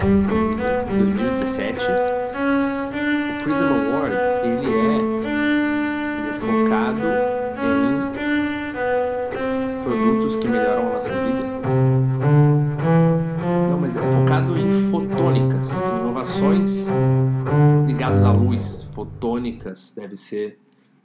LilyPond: \new Staff \with { instrumentName = "double bass" } { \time 4/4 \tempo 4 = 103 g8 a8 b8 g8 c'4 b4 | cis'4 d'4 cis'4 b4 | a4 d'2 a4 | b4 cis'4 d'4 b4 |
c'4 a4 b4 c'4 | c4 d4 e4 f4 | c4 g4 c4 fis4 | g4 c4 d4 g,4 | }